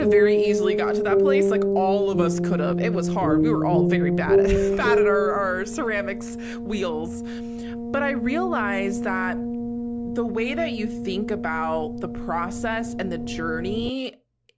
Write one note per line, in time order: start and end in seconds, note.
0.00 1.07 G#3
1.07 2.13 G3
2.13 3.20 F3
3.22 3.69 D#3
3.69 4.23 F3
4.27 4.80 G3
4.83 5.33 G#3
5.33 13.89 A#3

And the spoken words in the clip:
have very easily got to that place. Like all of us could have. It was hard. We were all very bad at bad at our, our ceramics wheels. But I realized that the way that you think about the process and the journey